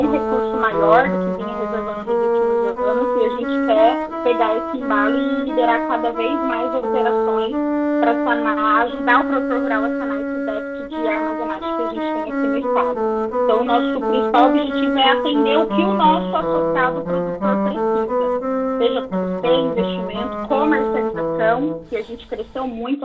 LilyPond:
\new Staff \with { instrumentName = "bassoon" } { \time 4/4 \tempo 4 = 88 a4 e8 fis8 gis4 ais4 | b4 cis'8 dis'8 e'4 cis'4 | dis'4 e'4 a4 d'4~ | d'4 cis'2. |
dis'4 e'8 dis'8 cis'8 b8 a8 b8 | cis'8 a8 d'8 cis'8 b8 a8 g8 fis8 | e4 f8 g8 a8 b8 c'4 | fis8 e8 fis8 gis8 a4 e4 | }